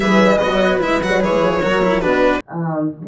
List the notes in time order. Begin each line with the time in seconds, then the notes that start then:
0.00 E3 G#4 B4 E5
0.37 B3 F#4 D#5
0.80 G#3 E4 E5
1.02 F#3 F#4 F#5
1.20 E3 G#4 C#5
1.62 F#3 F#4 A#4
1.82 E4
2.00 B2 D4 F#4 B4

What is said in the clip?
mayor or designate be, um,